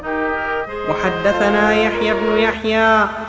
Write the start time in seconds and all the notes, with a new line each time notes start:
0.00 D#3 D#4 G4 D#5
0.33 A#4
0.66 G#3 G#4 C5
1.29 A3 F4 F5
1.91 A#3 A#4 C#5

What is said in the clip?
وحدثنا يحيى بن يحيى